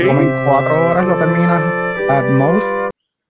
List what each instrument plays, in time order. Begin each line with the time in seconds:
0.00 tuba C3, trombone G4, horn C5, trumpet E5
0.98 tuba F3, trombone A4, trumpet D5
1.94 tuba G3, trombone G4, horn B4
2.44 trombone F4